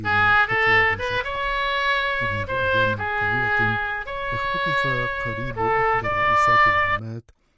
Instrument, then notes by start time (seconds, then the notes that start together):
oboe
0.04 G#4
0.47 A4
0.99 B4
1.24 C#5
2.47 C5
2.98 G#4
4.06 C#5
5.56 A4
6.03 D5